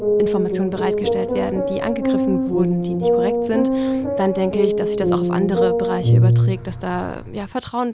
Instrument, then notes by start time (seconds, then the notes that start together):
tuba
0.00 G#3
0.50 F#3
0.77 G#3
1.03 A#3
1.28 B3
1.54 C#4
2.01 C4
2.52 F3
3.01 A#3
3.53 C4
4.04 C#4
4.51 G#3
5.02 F3
5.54 A#3
6.03 A#2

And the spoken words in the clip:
Informationen bereitgestellt werden, die angegriffen wurden, die nicht korrekt sind, dann denke ich, dass sich das auch auf andere Bereiche überträgt, dass da ja, Vertrauen